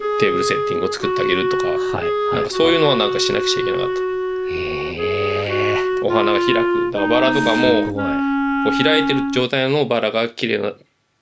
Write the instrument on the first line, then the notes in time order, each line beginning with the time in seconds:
clarinet
0.00 G#4
1.00 F#4
1.97 G#4
2.50 F#4
4.95 G#4
5.47 F#4
6.06 F4
6.92 D#4
7.93 C#4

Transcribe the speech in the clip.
テーブルセッティングを作ってあげるとか、はい。なんかそういうのはなんかしなくちゃいけなかった。へえ。お花が開く。だからバラとかすも、ごい。こう開いてる状態のバラが綺麗な